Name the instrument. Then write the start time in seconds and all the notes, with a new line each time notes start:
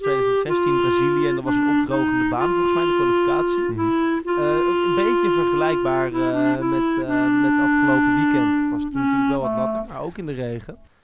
clarinet
0.00 G4
0.46 F4
1.43 D4
1.87 D#4
2.37 F4
3.74 E4
4.24 F4
6.11 E4
6.32 D4
6.58 E4
7.05 D4
8.91 C#4
9.39 A3